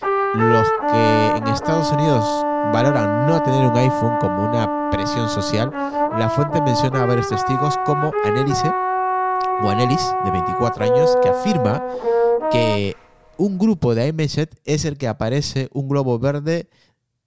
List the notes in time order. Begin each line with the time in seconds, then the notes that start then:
0.02 G4
0.38 A4
0.81 D4
1.41 C#4
1.61 D4
5.71 C#4
5.92 D4
6.09 E4
6.50 D4
6.92 G4
7.31 F#4
8.11 G#4
8.49 F#4
10.77 B3
12.02 A#3
12.40 D#4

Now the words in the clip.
los que en Estados Unidos valoran no tener un iPhone como una presión social, la fuente menciona a varios testigos como Annelise o de 24 años, que afirma que un grupo de iMessage es el que aparece un globo verde